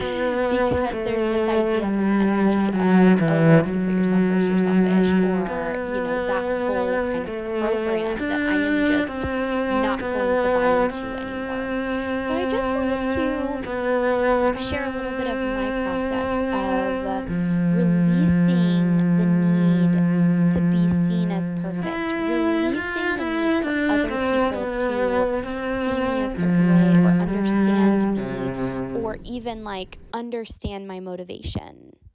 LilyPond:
\new Staff \with { instrumentName = "cello" } { \time 4/4 \tempo 4 = 66 b4 a4 g4 fis8 e8 | fis2 b2 | a4 d'4 c'4 b4 | c'2. b4 |
c'2. f4~ | f1 | e'4 f'8 e'8 d'8 c'8 b4 | c'4 f4 g4 c4 | }